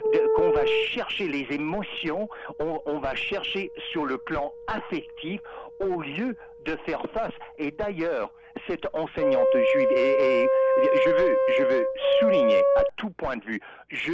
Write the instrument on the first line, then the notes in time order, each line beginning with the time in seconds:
horn
0.00 A4
0.89 A#4
9.18 C5
12.00 C#5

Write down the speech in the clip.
qu'on va chercher les émotions, on, va chercher sur le plan affectif au lieu de faire face. Et d'ailleurs, cette enseignante juive, et, je veux, je veux souligner à tout point de vue, je